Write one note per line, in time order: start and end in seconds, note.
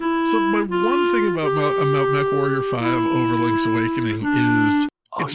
0.00 0.67 E4
0.68 1.38 F4
1.42 2.79 G4
2.79 4.19 E4
4.20 4.89 D4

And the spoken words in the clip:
so my one thing about about Mech Warrior Five over Link's Awakening is Oh, it's